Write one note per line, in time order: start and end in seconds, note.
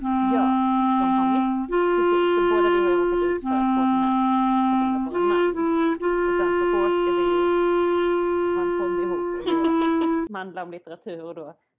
0.00 1.68 C4
1.68 3.40 F4
3.41 5.11 C4
5.11 5.52 F4
5.52 5.95 E4
6.00 9.42 F4
9.44 10.27 E4